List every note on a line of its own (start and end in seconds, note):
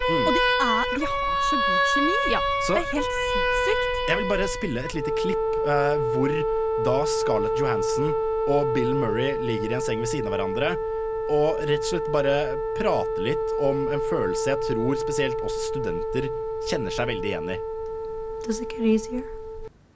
0.00 0.98 B4
1.00 2.96 C#5
2.96 4.92 B4
4.92 19.68 A4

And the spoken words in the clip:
Mm. Og de, er, de har så god kjemi. Så- det er helt sinnssykt. Jeg vil bare spille et lite klipp eh, hvor da Scarlett Johansson og Bill Murray ligger i en seng ved siden av hverandre. Og rett og slett bare prater litt om en følelse jeg tror spesielt oss studenter kjenner seg veldig igjen i. Does it get easier?